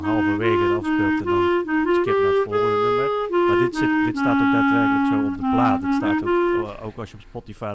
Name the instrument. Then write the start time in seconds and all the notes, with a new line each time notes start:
clarinet
0.00 D#4
0.39 F4
0.80 D#4
1.23 F4
1.64 D#4
1.84 F4
2.05 G4
2.49 G#4
3.29 F4
3.71 D#4
4.12 C#4
5.38 C4
5.80 C#4
5.99 D#4
6.22 F4